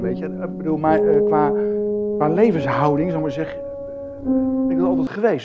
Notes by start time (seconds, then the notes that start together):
0.00 F#3
0.87 G#3
2.54 C#4
4.25 C4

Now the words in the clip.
Weet je? Ik bedoel, maar eh, qua, qua levenshouding, zal ik maar zeggen, eh, ben ik dat altijd geweest.